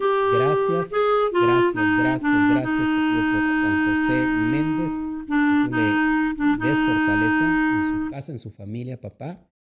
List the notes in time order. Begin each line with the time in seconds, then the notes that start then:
0.00 G4
0.90 G#4
1.31 F4
1.73 D#4
2.20 D4
2.61 D#4
5.27 D4
5.69 D#4
6.35 D4
6.57 D#4